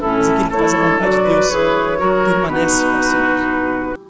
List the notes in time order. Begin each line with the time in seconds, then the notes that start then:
0.00 A2 C#4 E4 A4
0.49 A3 E4 A4 C#5
0.75 G#3
0.99 F#3 F#4 D5
1.23 B4
1.49 E3 G#4 C#5
1.98 F#3 F#4 A#4
2.45 B2 D#4 F#4 B4